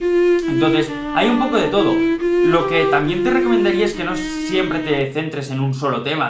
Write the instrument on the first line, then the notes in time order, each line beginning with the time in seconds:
viola
0.00 F4
0.42 E4
0.88 D4
1.76 E4
2.20 F4
2.59 G4
3.06 F4
3.94 D#4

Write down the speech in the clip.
Entonces, hay un poco de todo. Lo que también te recomendaría es que no siempre te centres en un solo tema